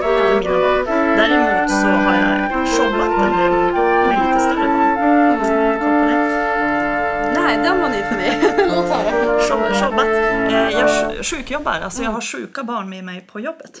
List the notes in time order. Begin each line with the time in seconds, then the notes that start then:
0.00 A#3 G4 C#5 E5
0.43 B3 F#4 B4 D5
0.85 C#4 E4 A4 E5
1.26 D4 F#5
1.68 G3 B4 G5
2.49 C4 E4 C5
2.70 A#3
2.90 A3 F4 A5
3.10 A#4
3.16 G3
3.30 F3 C5
3.50 A4
3.71 A#3 D5 G5
4.14 C4 E4 C5
4.35 A#4
4.55 C#4 A4 A5
4.95 D4 F5
5.37 A3 C#4 E5
5.78 D4 F5
6.59 D3
8.67 F3
9.07 A#3 G4 D5
9.26 F4
9.48 A3 A#4 E5
9.68 G3 F5
9.79 G5
9.89 A3 A4 E5
10.28 A2 C#4
10.52 G4
10.69 D3 A3 F#4 D5